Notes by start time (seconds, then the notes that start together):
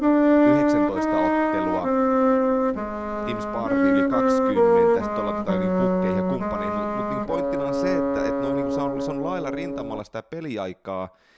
0.00 D4
0.94 D#4
1.82 C4
2.75 G#3
3.64 C#4
4.09 C4
4.54 A#3
4.98 G#3
5.47 F#3
6.39 G#3
7.26 C#3